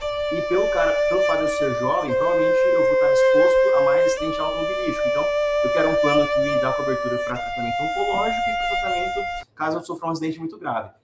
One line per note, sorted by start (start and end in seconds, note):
0.00 2.08 D5
2.08 4.16 C5
4.16 7.32 D5
7.35 9.43 F5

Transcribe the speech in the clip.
E pelo cara, pelo fato de eu ser jovem, provavelmente eu vou estar exposto a mais acidente automobilístico. Então, eu quero um plano que me dá cobertura para tratamento oncológico e para tratamento caso eu sofra um acidente muito grave.